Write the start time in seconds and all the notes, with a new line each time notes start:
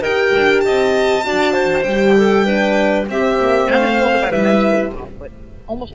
0.00 D#4 G4 A#4 G5
0.36 D4
0.60 D#5 A5
0.67 C4
1.23 D4 F#4 D5
1.53 C5
1.83 G3 G4 G5
2.17 A4
2.45 D4 B4
3.08 C4 G4 E5
3.40 A#3
3.68 A3 C5 F5
4.29 G3 E4 B4 E5